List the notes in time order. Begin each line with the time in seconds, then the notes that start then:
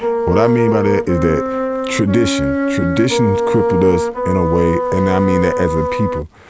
0.00 A#3
1.06 C4
2.05 C#4
3.09 A#3
4.14 B3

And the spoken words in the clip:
What I mean by that is that tradition, tradition crippled us in a way, and I mean that as a people,